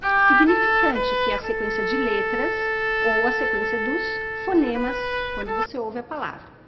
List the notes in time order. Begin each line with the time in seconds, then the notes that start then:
0.02 G4
0.46 A4
0.93 B4
1.42 A4
4.73 B4
5.47 A4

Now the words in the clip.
significante, que é a sequência de letras ou a sequência dos fonemas quando você ouve a palavra.